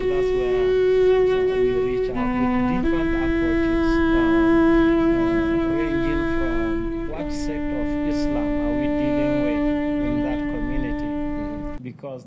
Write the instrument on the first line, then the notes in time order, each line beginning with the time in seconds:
viola
0.00 F#4
2.13 B3
2.83 E4
7.17 D4